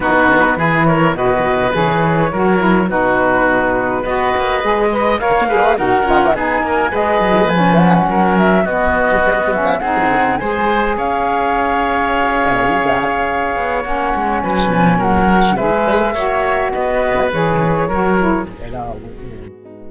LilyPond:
<<
  \new Staff \with { instrumentName = "flute" } { \time 4/4 \tempo 4 = 104 b'4. cis''8 dis''4 cis''4~ | cis''4 b'2 dis''4~ | dis''4 f''4 fis''4 gis''4 | dis''4 gis''8 fis''4 e''8 dis''4~ |
dis''8 e''8 fis''4 gis''4 f''4~ | f''1 | fis''4 gis''4 fis''4 e''4~ | e''4 dis''4 cis''2 | }
  \new Staff \with { instrumentName = "oboe" } { \time 4/4 fis'4 gis'8 ais'8 b'2 | ais'4 fis'2 b'4~ | b'8 dis''8 cis''8 b'8 ais'4 gis'8 ais'8 | b'2 ais'4 fis'4~ |
fis'4 gis'4 c''4 cis''4~ | cis''1~ | cis''4 b'4 ais'4 b'4 | cis''4 b'2 ais'4 | }
  \new Staff \with { instrumentName = "saxophone" } { \time 4/4 dis'4 e'4 fis'4 gis'4 | fis'8 e'8 dis'2 fis'4 | gis'8 b'8 ais'8 gis'8 fis'8 f'8 dis'4 | gis'4 cis'2 b4~ |
b8 cis'8 dis'4 gis'2~ | gis'1 | cis'2. gis'4 | fis'2 gis'4 fis'8 e'8 | }
  \new Staff \with { instrumentName = "cello" } { \time 4/4 b4 e4 b,4 e4 | fis4 b,2 b8 ais8 | gis4 ais4 dis'8 cis'8 b8 ais8 | gis8 fis8 f4 fis4 b4~ |
b4 c'4 gis4 cis'4~ | cis'2.~ cis'8 b8 | ais8 gis8 fis8 f8 fis4 gis4 | ais4 b4 e4 fis4 | }
>>